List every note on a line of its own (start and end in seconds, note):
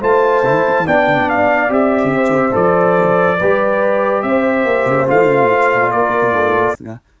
0.00 0.85 A3
0.00 0.43 F4
0.00 0.85 C5
0.00 0.87 A5
0.44 0.86 E4
0.85 1.68 B3
0.85 1.69 D4
0.85 2.12 D5
0.85 1.29 G5
1.29 1.71 F5
1.68 2.53 C4
1.68 2.52 G4
1.68 2.55 E5
2.14 3.38 C5
2.52 3.39 F3
2.52 3.36 A4
2.52 4.22 D5
3.38 4.23 G3
3.38 5.06 G4
3.38 4.23 B4
4.22 4.64 C4
4.22 5.93 C5
4.22 5.06 E5
4.64 5.07 A#3
5.06 5.92 A3
5.06 6.75 F4
5.06 5.91 F5
5.91 6.75 A#3
5.91 6.33 A#4
5.91 6.75 D5
6.33 6.75 A4